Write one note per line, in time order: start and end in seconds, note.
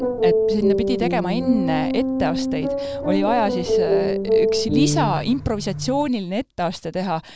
0.00 0.18 B3
0.18 0.59 A3
0.60 1.00 G3
1.00 1.38 F3
1.38 2.61 C4
2.62 3.02 C#4
3.03 3.23 D4
3.25 3.45 C#4
3.45 3.66 B3
3.66 3.86 A3
3.86 4.26 G3
4.26 4.67 A3
4.68 5.09 D3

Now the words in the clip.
et sinna pidi tegema enne etteasteid, oli vaja siis äh, üks lisa improvisatsiooniline etteaste teha.